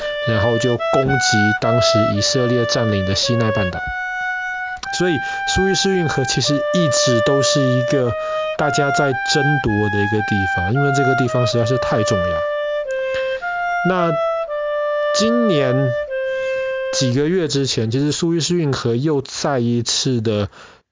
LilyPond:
\new Staff \with { instrumentName = "clarinet" } { \time 4/4 \tempo 4 = 112 d''4. e''8 fis''4 e''4 | d''2 cis''4 fis''4~ | fis''4 g''2. | d''2. dis''4 |
f''4 g''4 gis''4 g''4 | f''4 dis''8 d''2~ d''8 | c''4 f''4 e''4 d''4~ | d''2 c''2 | }